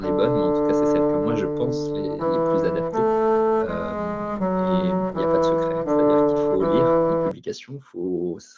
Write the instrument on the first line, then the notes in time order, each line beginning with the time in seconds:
bassoon
0.01 D3
2.18 E3
2.92 A3
3.67 G#3
4.39 F#3
5.13 E3
5.84 D3
6.59 E3